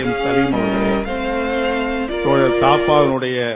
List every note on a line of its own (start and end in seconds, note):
0.00 0.51 C#4
0.00 1.06 C#4
0.00 0.54 G#4
0.00 0.52 F5
0.51 1.03 G3
0.51 1.06 A#4
0.51 1.04 D#5
1.04 2.08 A3
1.04 2.08 C4
1.04 2.09 C5
1.04 2.07 F5
2.07 3.14 A#3
2.07 3.13 F4
2.07 3.13 A#4
2.07 3.12 D5